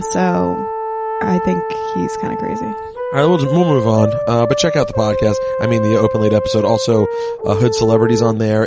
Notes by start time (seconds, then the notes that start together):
0.00 A4
2.95 B4
3.44 C5
3.94 D5
4.92 C5
6.89 A#4
7.39 A4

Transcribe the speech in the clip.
So I think he's kind of crazy. All right, we'll, we'll move on. Uh, but check out the podcast. I mean, the open late episode. Also, uh, Hood celebrities on there.